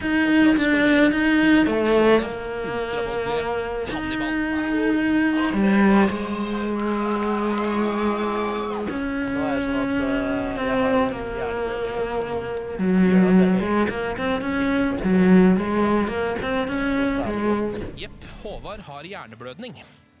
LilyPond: \new Staff \with { instrumentName = "cello" } { \time 4/4 \tempo 4 = 108 dis'4 d'4 dis'4 a4 | ais2. dis'4~ | dis'2 g4 gis4~ | gis1 |
cis'2. c'4 | ais2. fis4~ | fis8 gis8 ais8 c'8 cis'4 fis4 | gis4 ais8 c'8 cis'4 gis4 | }